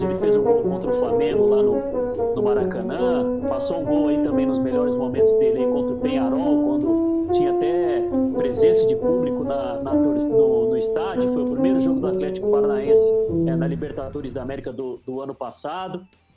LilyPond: \new Staff \with { instrumentName = "tuba" } { \time 4/4 \tempo 4 = 140 fis8 gis8 ais8 fis8 b8 ais8 gis4 | cis'8 b8 ais8 gis8 fis4 b4 | cis'4 d'4 c'4 b4 | a4 b4 c'4 d'4 |
e'4 f'2 c'8 b8 | a4 b4 cis'4 d'4 | a2 b4 c'4 | fis4 gis4 a4 e4 | }